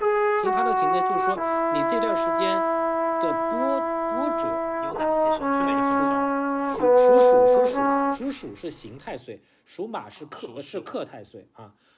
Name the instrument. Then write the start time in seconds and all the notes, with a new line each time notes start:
trombone
0.00 G#4
0.45 F#4
1.37 E4
4.98 D#4
5.39 C#4
6.80 B3
7.72 C#4